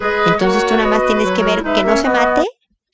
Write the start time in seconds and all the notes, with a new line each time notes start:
0.00 G#3 G#4 B4 D#5
0.37 A#3 F#4 C#5 F#5
0.81 B3 D#5
1.00 B4
1.23 F#3 C#5
1.40 A#4
1.54 E4
1.62 G#3 D#4 B4 E5
1.82 A#3 C#4 C#5
2.03 B3 F#4 D#5